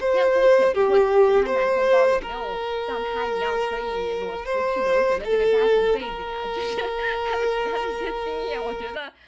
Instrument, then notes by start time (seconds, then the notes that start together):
violin
0.00 C5
0.74 G4
1.46 C5
2.22 A#4
4.45 C5
5.24 A4
5.99 A#4